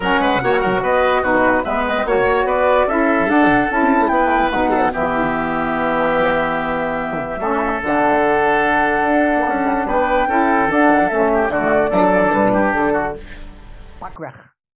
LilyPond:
<<
  \new Staff \with { instrumentName = "flute" } { \time 4/4 \tempo 4 = 146 fis''2 dis''4 b'4 | e''8 dis''8 cis''4 d''4 e''4 | fis''4 a''4 g''4 fis''4 | e''1~ |
e''2. fis''4~ | fis''1 | g''2 fis''4 e''4 | d''2 b'4 a'4 | }
  \new Staff \with { instrumentName = "oboe" } { \time 4/4 ais'8 b'8 cis''8 ais'8 b'4 fis'4 | b'4 cis''4 b'4 a'4~ | a'2 b'4. a'8 | g'1~ |
g'2 a'2~ | a'1 | b'4 a'2~ a'8 g'8 | fis'4 a'4. g'4 fis'8 | }
  \new Staff \with { instrumentName = "saxophone" } { \time 4/4 cis'4 fis'2 dis'4 | b4 fis'2 e'4 | d'4 e'2 dis'4 | b1~ |
b2 cis'4 d'4~ | d'1~ | d'4 e'4 d'4 cis'4 | a4 d'2. | }
  \new Staff \with { instrumentName = "bassoon" } { \time 4/4 fis8 gis8 ais8 fis8 b4 b,4 | gis4 ais4 b4 cis'4 | d'4 cis'4 b4 b,4 | e1~ |
e2 a4 d4~ | d2 d'4 cis'4 | b4 cis'4 d'4 a4 | d4 fis4 g4 d4 | }
>>